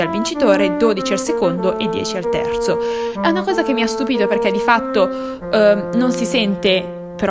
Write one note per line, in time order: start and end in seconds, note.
0.00 0.32 E4
0.33 0.95 D4
0.95 1.26 C4
1.26 1.41 A#3
1.41 1.56 C4
1.56 2.20 A3
2.21 3.14 A#3
3.14 3.46 G3
3.47 4.11 A3
4.12 4.73 A#3
4.73 5.37 C4
5.40 7.28 F3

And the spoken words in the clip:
al vincitore, 12 al secondo e 10 al terzo. È una cosa che mi ha stupito perché di fatto eh, non si sente per